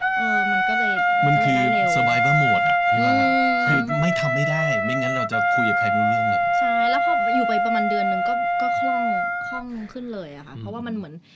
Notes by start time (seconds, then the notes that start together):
0.00 F#5
0.95 F5
3.88 E5
5.30 F5